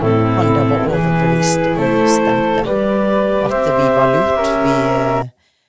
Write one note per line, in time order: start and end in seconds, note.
0.00 0.87 A2
0.00 0.89 C4
0.00 0.88 E4
0.00 0.88 A4
0.89 1.76 E3
0.89 2.64 E4
0.89 1.77 G#4
0.89 1.76 B4
1.76 2.63 A3
1.76 2.64 A4
1.76 2.64 C5
2.64 3.50 G3
2.64 5.22 G4
2.64 3.50 B4
2.64 3.49 D5
3.49 4.36 C4
3.49 4.36 C5
3.49 5.22 E5
4.36 5.22 C#4
4.36 5.22 A#4